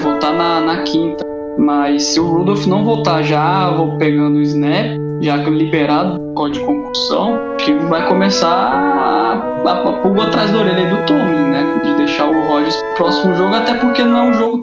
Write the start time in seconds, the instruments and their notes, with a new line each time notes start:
0.00 tuba C#4, trombone E4, horn A4, trumpet E5
0.72 trombone D4, tuba D4, trumpet F#5
2.19 tuba D3
5.77 tuba D4
6.52 tuba B3, horn B4
7.22 tuba A#3, trombone C#4, horn C#5
7.95 tuba B3, trombone D4, horn B4
8.32 trombone E4
8.69 tuba F#3, trombone F#4, horn A#4
9.39 tuba B3, trombone D#4, horn B4
10.12 tuba E3, trombone E4, trumpet G#5
11.58 tuba E4
12.31 tuba C#4, horn A4, trumpet A5
13.02 tuba D4, trombone D4, trumpet F#5
13.42 horn B4
13.76 tuba A#3, trombone C#4, horn C#5
14.09 trumpet E5